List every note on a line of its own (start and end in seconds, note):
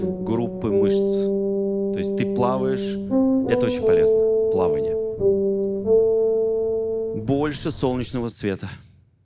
0.00 0.68 F#3
0.68 3.10 G3
3.10 3.44 C4
3.46 3.80 B3
3.80 5.18 A3
5.18 5.84 G3
5.84 7.22 A3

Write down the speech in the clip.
группы мышц. То есть ты плаваешь, это очень полезно. Плавание. Больше солнечного света.